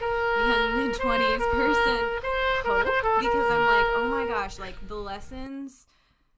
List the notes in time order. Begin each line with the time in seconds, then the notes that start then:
0.00 A#4
0.99 C5
1.39 A#4
2.23 C5
2.64 A#4
2.84 C5
3.02 A4
3.23 A#4